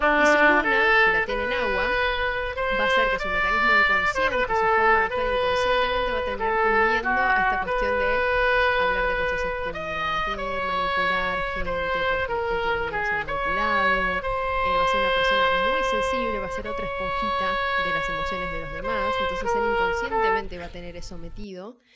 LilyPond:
\new Staff \with { instrumentName = "oboe" } { \time 4/4 \tempo 4 = 94 d'4 a'4 b'2 | c''4 d''4. c''16 b'16 a'4 | b'2 a'4 fis'4 | b'2.~ b'16 dis''8.~ |
dis''16 cis''2 c''4 ais'8.~ | ais'16 gis'8 cis''4. c''4.~ c''16~ | c''2 cis''2~ | cis''4. c''4 ais'4 a'8 | }